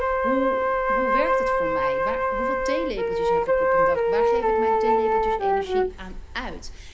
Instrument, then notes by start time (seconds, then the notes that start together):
flute
0.00 C5
2.96 A#4
3.47 C5
3.95 A#4
4.41 A4
5.39 G4
5.65 F#4